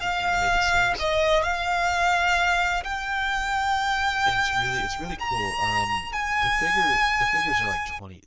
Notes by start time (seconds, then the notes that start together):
0.00 F5
0.99 D#5
1.43 F5
2.83 G5
5.19 A#5
6.12 G#5